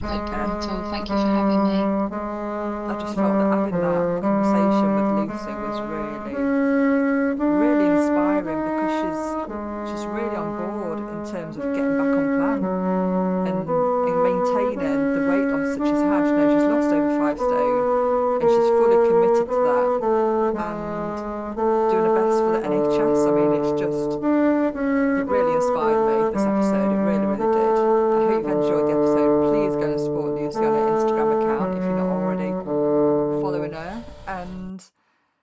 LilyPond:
\new Staff \with { instrumentName = "bassoon" } { \time 4/4 \tempo 4 = 57 gis4 g4 gis4 g8 f8 | g4 gis4 cis'4 d'4 | dis'4 gis2 cis'4 | fis4 b4 cis'4 d'4~ |
d'8 b4 ais4 b8 a8 gis8~ | gis8 a4 d4. d'8 cis'8 | b8 a8 g4 a4 d4~ | d4 a4 fis4 d4 | }